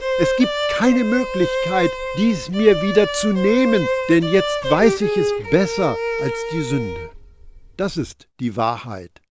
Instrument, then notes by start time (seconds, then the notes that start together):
violin
0.00 C5
0.40 D5
0.82 C5
2.53 D5
3.35 C5
4.21 D5
4.63 C5
4.79 G4
4.99 G#4
5.43 A#4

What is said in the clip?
Es gibt keine Möglichkeit, dies mir wieder zu nehmen, denn jetzt weiß ich es besser als die Sünde. Das ist die Wahrheit